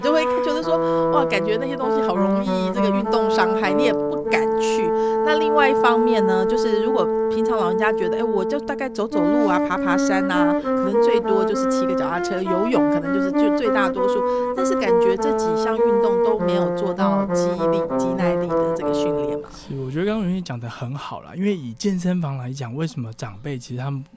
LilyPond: \new Staff \with { instrumentName = "bassoon" } { \time 4/4 \tempo 4 = 99 b4 e2 a8 g8 | fis8 g8 a4 d4 a4~ | a1~ | a2. d'4 |
cis'4 d'8 c'8 ais8 a8 c'4 | f'8 e'8 d'8 cis'8 d'8 c'8 b4 | c'8 ais8 a4 ais4 f4 | g8 f8 e8 c8 f8 e8 d4 | }